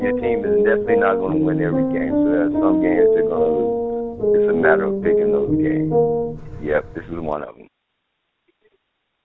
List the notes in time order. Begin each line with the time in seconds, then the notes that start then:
0.00 B3
0.21 A#3
0.42 G#3
0.87 A#3
1.25 D#3
1.71 C4
2.10 D4
2.54 D#4
2.94 A3
3.34 A#3
4.20 G#3
4.60 G3
5.03 G#3
5.47 D#3
5.90 A#3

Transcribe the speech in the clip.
Your team is definitely not going to win every game, so there are some games they're going to lose. It's a matter of picking those games. Yep, this is one of them.